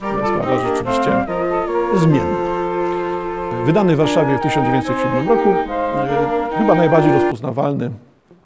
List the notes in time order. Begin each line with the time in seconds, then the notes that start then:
0.00 G3 G4 A#4 D5
0.19 F4 A4
0.40 C4 D#4 G4 D#5
0.63 A#3 D4
0.84 A3 C4 C5 F5
1.04 G3
1.26 F3 F4 A#4 D#5
1.48 A4
1.66 A#3 A#4 C#5
2.09 F3 A4 C5
3.98 D4 A#4 G#5
4.39 D#4 G5
4.81 C4 C5 G#5
5.24 A#3 G4 G5
5.64 G#3 C5 F5
6.06 A#3 D4 A#4
6.50 D#4 G5
6.93 D4 F4